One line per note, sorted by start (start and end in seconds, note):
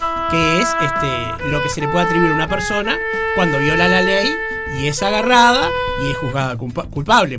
0.00 1.38 E4
1.39 1.74 B4
1.79 2.47 A4
2.47 2.83 G#4
2.83 4.94 A4
4.97 6.35 B4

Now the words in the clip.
que es este, lo que se le puede atribuir a una persona cuando viola la ley y es agarrada y es juzgada culpa- culpable.